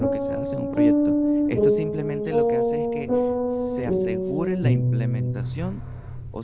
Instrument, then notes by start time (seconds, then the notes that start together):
tuba
0.00 C#4
0.74 D4
1.55 G#3
2.30 A#3
3.08 B3
3.87 F#3
4.63 B2